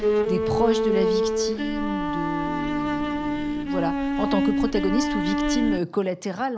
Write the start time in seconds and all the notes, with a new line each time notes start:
0.00 G#3
0.24 A3
1.58 D4
3.65 C#4
4.74 D4